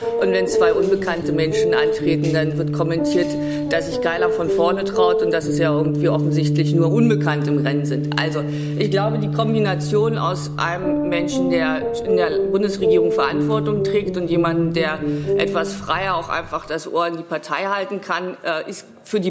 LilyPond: \new Staff \with { instrumentName = "tuba" } { \time 4/4 \tempo 4 = 122 ais4 a8 g8 fis8 d8 a4 | d2 d'4. cis'8 | b8 a8 g4 a4 d4~ | d1~ |
d1~ | d2 d'4 c'4 | ais8 a8 g4 a4 d4 | g8 fis8 e4 fis8 d8 g4 | }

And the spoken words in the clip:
Und wenn zwei unbekannte Menschen antreten, dann wird kommentiert, dass sich Geiler von vorne traut und dass es ja irgendwie offensichtlich nur Unbekannte im Rennen sind. Also also ich glaube, die Kombination aus einem Menschen, der in der Bundesregierung Verantwortung trägt und jemandem, der etwas freier auch einfach das Ohr in die Partei halten kann, äh, ist für die